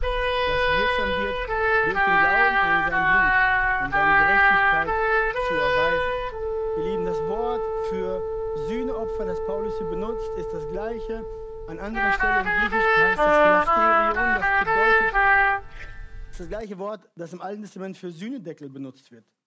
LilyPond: \new Staff \with { instrumentName = "oboe" } { \time 4/4 \tempo 4 = 123 b'2. a'4 | g'2 fis'2 | g'2 a'4 b'4~ | b'4 a'2.~ |
a'1~ | a'1~ | a'8 g'8 fis'8 gis'8 a'4 d'4 | e'4 fis'8 g'8 a'4 g'4 | }